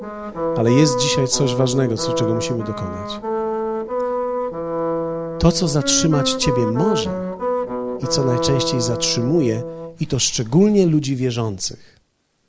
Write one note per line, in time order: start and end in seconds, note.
0.00 0.32 G#3
0.34 0.64 E3
0.64 1.28 B3
1.31 1.94 B2
1.95 2.57 E3
2.57 3.21 G#3
3.21 3.85 A3
3.87 4.51 B3
4.51 5.77 E3
5.77 6.09 C#4
6.09 6.40 C4
6.40 6.72 B3
6.74 7.03 A3
7.03 7.35 F#3
7.38 7.65 B3
7.65 7.97 B2
8.01 9.92 E3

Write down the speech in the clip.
ale jest dzisiaj coś ważnego, co, czego musimy dokonać. To, co zatrzymać Ciebie może i co najczęściej zatrzymuje, i to szczególnie ludzi wierzących,